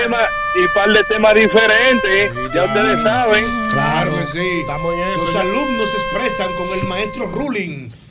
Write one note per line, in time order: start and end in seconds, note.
0.00 1.24 D5
1.25 2.34 C5
2.34 2.49 D5
2.49 3.10 E5
3.10 4.34 D5
4.37 7.46 C5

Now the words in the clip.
temas y par de temas diferentes, ya ustedes saben. Claro que sí. Estamos en eso. Los ya. alumnos se expresan con el maestro Ruling.